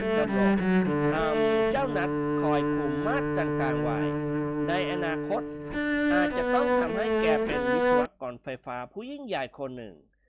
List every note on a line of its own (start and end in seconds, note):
0.00 0.28 A3
0.28 0.57 G3
0.59 0.86 F#3
0.86 1.15 D3
1.16 1.75 A3
1.75 5.72 D3
5.72 6.30 D4
6.30 6.87 B3
6.87 7.46 A3
7.52 8.06 B3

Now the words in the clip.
ดำรงอืมเจ้านัสคอยคุมมาตรต่างๆไว้ในอนาคตอาจจะต้องทำให้แกเป็นวิศวกรไฟฟ้าผู้ยิ่งใหญ่คนหนึ่ง